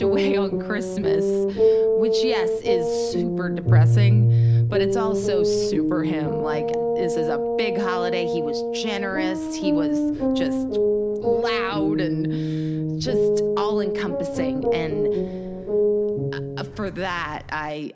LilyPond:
\new Staff \with { instrumentName = "tuba" } { \time 4/4 \tempo 4 = 115 g4 fis4 g4 a4~ | a4 ais4 f4 ais,4~ | ais,4 g4 gis4 dis4 | ais1~ |
ais4. dis'4 d'4 c'8~ | c'8 gis4 ais4 dis4.~ | dis4 gis2 cis'8 c'8 | ais8 gis8 fis4 gis4 cis4 | }